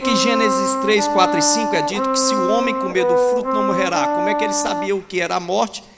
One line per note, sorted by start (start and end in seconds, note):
0.00 0.95 C4
0.95 1.93 D4
1.95 2.93 C4
2.94 3.43 B3
3.43 3.91 C4
3.91 4.90 D4